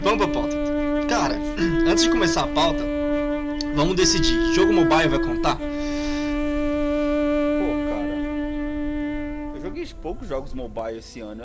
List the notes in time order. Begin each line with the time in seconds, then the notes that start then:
0.00 D4
1.58 E4
2.39 D4
3.98 E4
5.57 D4